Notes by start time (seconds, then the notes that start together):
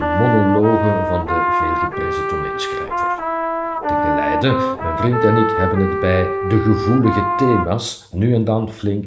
0.00 D4
0.62 D#4
1.27 F4
1.91 G4
2.90 F4
3.18 E4
3.83 D4
4.45 C4
4.79 E4
5.11 A4
5.74 G4
7.03 F4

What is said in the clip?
monologen van de veelgeprezen toneelschrijver. Geleide, mijn vriend en ik hebben het bij de gevoelige thema's nu en dan flink